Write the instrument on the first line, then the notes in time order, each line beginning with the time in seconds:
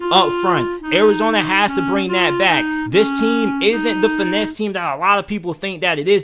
clarinet
0.00 F4
0.80 D#4
1.66 C#4
2.06 F4
2.48 D#4
2.90 C#4
3.69 D#4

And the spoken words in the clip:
up front. Arizona has to bring that back. This team isn't the finesse team that a lot of people think that it is.